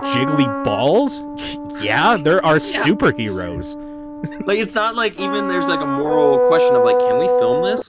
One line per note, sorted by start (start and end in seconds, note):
0.00 0.83 C#4
0.83 5.17 D4
5.17 6.04 C#4
6.08 7.81 B3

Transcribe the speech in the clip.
jiggly balls. Yeah, there are superheroes. like it's not like even there's like a moral question of like, can we film this?